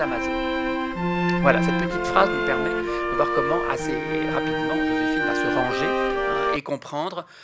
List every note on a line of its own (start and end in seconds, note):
0.00 0.95 C4
0.00 0.94 E4
0.00 2.83 C5
0.00 0.95 G5
0.95 1.88 F3
0.95 1.43 F4
0.95 1.41 A5
1.41 1.89 E4
1.41 1.88 G5
1.89 2.84 A3
1.89 3.77 F4
1.89 2.83 F5
2.84 3.78 A#3
2.84 5.64 A#4
2.84 3.77 D5
3.77 4.71 D#3
3.77 5.18 D#4
3.77 6.56 G5
4.71 5.18 D#4
5.18 5.65 D4
5.18 5.65 F4
5.64 6.12 C4
5.64 6.56 G4
5.64 6.11 D#5
6.12 6.56 A#3
6.12 6.56 D5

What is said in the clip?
Amazones. Voilà, cette petite phrase me permet de voir comment assez rapidement Joséphine va se ranger hein, et comprendre